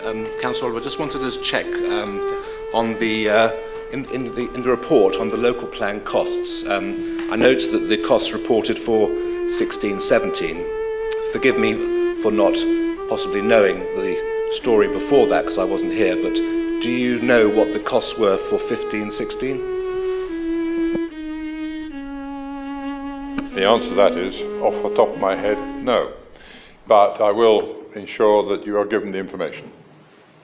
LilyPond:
\new Staff \with { instrumentName = "viola" } { \time 4/4 \tempo 4 = 74 a'4 g'4 f'8 g'8 a'4~ | a'4 g'2~ g'8 f'8 | e'2. f'4 | g'4 a'4 g'8 f'8 e'4 |
g'4 a'4 d'4 e'4~ | e'4 dis'4 gis'2 | fis'4 e'4 dis'4 cis'4~ | cis'4 b4 gis4 cis'4 | }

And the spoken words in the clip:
Um, Councillor Oliver, I just wanted to check um, on the, uh, in, in, the, in the report on the local plan costs. Um, I note that the costs reported for 16-17, forgive me for not possibly knowing the story before that because I wasn't here, but do you know what the costs were for 15-16? The answer to that is, off the top of my head, no. But I will ensure that you are given the information.